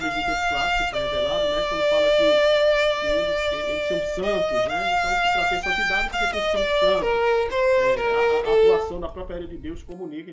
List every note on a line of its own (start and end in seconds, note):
0.00 0.93 F5
0.93 4.21 D5
4.23 4.69 D#5
4.69 5.62 F5
5.62 6.09 G5
6.12 6.32 F5
6.32 6.56 D#5
6.56 7.01 D5
7.01 7.48 A#4
7.50 7.96 C5
7.96 8.43 A#4
8.45 8.92 A4